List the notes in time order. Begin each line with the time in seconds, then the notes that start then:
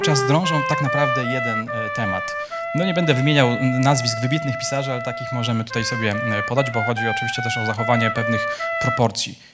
0.00 G4
0.43 C5
0.84 D5
1.22 E5
1.67 D5
2.49 E5
5.69 C5
6.12 D5
6.55 E5
6.72 F5
6.95 G5
7.34 F#5
7.77 E5
8.15 D5
8.58 E5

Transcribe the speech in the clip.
czas drążą tak naprawdę jeden e, temat. No nie będę wymieniał nazwisk wybitnych pisarzy, ale takich możemy tutaj sobie podać, bo chodzi oczywiście też o zachowanie pewnych proporcji.